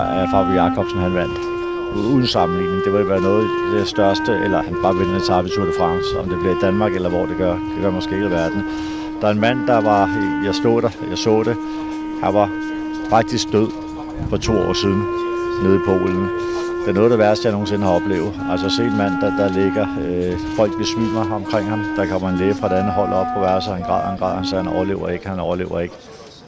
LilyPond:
\new Staff \with { instrumentName = "clarinet" } { \time 4/4 \tempo 4 = 77 c'4 f'2 g'4 | f'4 dis'4 f'4 g'4 | f'4 dis'2. | d'2 dis'2~ |
dis'2~ dis'8 f'4.~ | f'2~ f'8 dis'4 cis'8~ | cis'2 dis'8 e'4 dis'8~ | dis'8 cis'8 b4. ais8 b16 cis'16 dis'8 | }